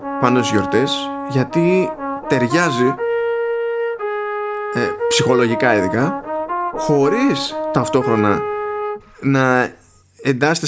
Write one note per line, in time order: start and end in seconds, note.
0.00 1.50 C#4
1.50 1.97 D#4
1.97 2.22 C#4
2.24 2.49 D#4
2.49 2.97 F4
2.97 3.97 A#4
3.99 4.99 G#4
4.99 5.49 A#4
5.49 5.98 D#4
5.98 6.23 C#4
6.23 6.48 D#4
6.48 6.73 F4
6.75 7.00 D#4
7.00 7.49 C#4
7.49 7.99 D#4
8.00 9.00 G#4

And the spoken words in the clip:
πάνω στις γιορτές γιατί ταιριάζει ε, ψυχολογικά ειδικά χωρίς ταυτόχρονα να εντάσσεται